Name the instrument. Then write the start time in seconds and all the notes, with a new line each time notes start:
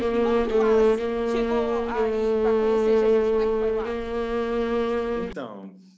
viola
0.00 A#3
0.50 A3
0.98 A#3
1.94 A3
3.85 A#3